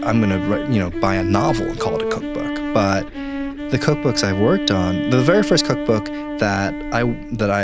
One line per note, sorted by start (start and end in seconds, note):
0.00 0.88 D4
0.93 1.77 E4
1.77 2.21 A3
2.21 3.09 D4
3.13 3.56 C#4
3.56 7.52 D4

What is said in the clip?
I'm going to, you know, buy a novel and call it a cookbook. But the cookbooks I've worked on, the very first cookbook that I that I